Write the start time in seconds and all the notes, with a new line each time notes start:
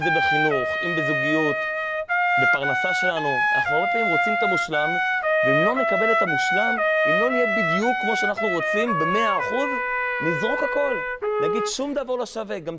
0.00 G5
0.50 D#5
2.08 F5
2.61 F#5
3.14 G#5
3.65 F5
4.71 F#5
5.22 D#5
5.75 E5
6.27 F#5
6.77 D#5
7.29 E5
7.81 F#5
8.36 E5
8.59 D#5
8.86 C#5
9.38 B4
11.22 G#4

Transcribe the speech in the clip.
זה בחינוך, אם בזוגיות, בפרנסה שלנו, אנחנו הרבה פעמים רוצים את המושלם, ואם לא נקבל את המושלם, אם לא נהיה בדיוק כמו שאנחנו רוצים, במאה אחוז, נזרוק הכל. נגיד שום דבר לא שווה, גם